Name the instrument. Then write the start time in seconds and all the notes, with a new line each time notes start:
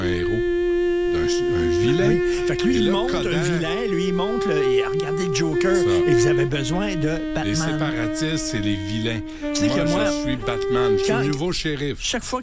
viola
0.00 F4
3.63 G4
5.52 F4
6.52 D#4
9.40 D4
10.40 G4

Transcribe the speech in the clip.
un héros? D'un un vilain. Oui. Fait que lui, il là, montre un vilain, lui, il montre, le, regardez le Joker, Ça. et vous avez besoin de Les Batman. séparatistes, c'est les vilains. Tu sais moi, que moi, je suis Batman. Je suis le nouveau shérif. Chaque fois